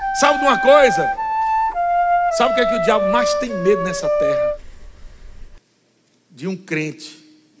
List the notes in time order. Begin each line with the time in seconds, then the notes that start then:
0.00 G5
1.15 A5
1.73 F5
2.31 E5
2.88 D5
3.48 C#5
4.01 D5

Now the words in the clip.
Sabe de uma coisa? Sabe o que é que o diabo mais tem medo nessa terra? De um crente